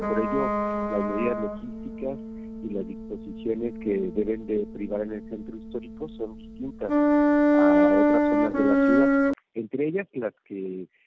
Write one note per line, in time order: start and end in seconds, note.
0.00 1.62 G#3
1.62 6.87 A3
6.87 8.49 D4
8.52 9.33 C#4